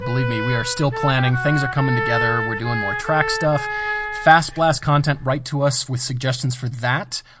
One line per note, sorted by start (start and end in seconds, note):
0.00 0.86 B4
0.91 1.13 A4
1.13 1.32 G4
1.32 1.75 F#4
1.76 2.62 A4
2.62 3.04 G#4
3.04 3.47 A4
3.51 4.36 G#4